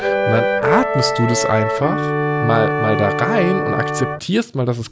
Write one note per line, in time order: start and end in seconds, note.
0.00 0.59 G3
0.00 0.61 B4
0.00 1.20 D5
0.00 0.61 G5
0.61 1.78 A3
0.61 1.80 A4
0.61 1.82 E5
1.23 1.82 C#5
1.78 4.16 D3
1.78 4.19 F#4
1.78 4.19 A4
1.78 4.19 D5